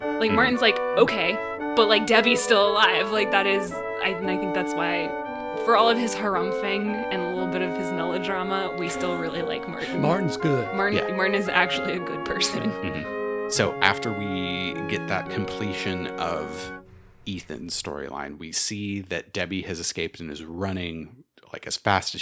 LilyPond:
<<
  \new Staff \with { instrumentName = "trumpet" } { \time 4/4 \tempo 4 = 114 fis''8 e''8 d''4 e''4 fis''4 | e''8 d''8 cis''4 d''4 e''4 | fis''2 g''2 | fis''4 g''4 fis''2 |
f''4.~ f''16 fis''2 f''16~ | f''8. dis''4 f''4 cis''4 dis''16~ | dis''4.~ dis''16 f''2~ f''16 | gis''4 fis''2. | }
  \new Staff \with { instrumentName = "horn" } { \time 4/4 a'4 b'4 a'2 | b'4 a'4. gis'8 a'4~ | a'2 b'2 | c''4 b'4 gis'2~ |
gis'4.~ gis'16 ais'4 gis'4~ gis'16~ | gis'16 ais'8 c''4 cis''4 f'4 ais'16~ | ais'8. gis'2.~ gis'16~ | gis'4 ais'2. | }
  \new Staff \with { instrumentName = "trombone" } { \time 4/4 d'8 e'8 fis'4 e'4 d'4 | b4 e'4 d'4 e'4 | d'1 | c'4 d'4 dis'2 |
cis'2~ cis'8. dis'4 f'16~ | f'16 fis'8 gis'2 cis'4~ cis'16~ | cis'8. c'4 cis'2~ cis'16~ | cis'1 | }
  \new Staff \with { instrumentName = "tuba" } { \time 4/4 d'8 cis'8 b4 cis'4 d'4 | gis4 a4 b4 cis'4 | d'4. cis'8 b8 a8 g4 | a4 b4 c'4.~ c'16 cis'16~ |
cis'4 c'8. ais4 c'4 cis'16~ | cis'8. gis4 cis'8 c'8 ais8 gis8 fis16~ | fis8. gis4 cis2~ cis16 | e4 fis2. | }
>>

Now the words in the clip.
Like Mhm. Martin's like, okay, but like Debbie's still alive. Like that is, I and I think that's why, for all of his harumphing and a little bit of his melodrama, we still really like Martin. Martin's good. Martin, Yeah. Martin is actually a good person. Mm-hmm. so after we get that completion of Ethan's storyline, we see that Debbie has escaped and is running like as fast as